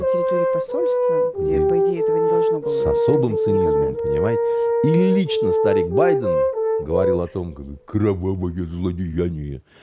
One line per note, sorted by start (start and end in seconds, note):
0.00 0.65 C5
0.68 1.33 B4
1.33 1.96 G4
1.96 2.61 A4
2.62 3.27 A#4
3.29 3.94 A4
3.94 5.24 A#4
5.25 5.90 A4
5.90 6.22 G4
6.22 6.53 C5
6.53 6.86 A4
6.89 7.22 B4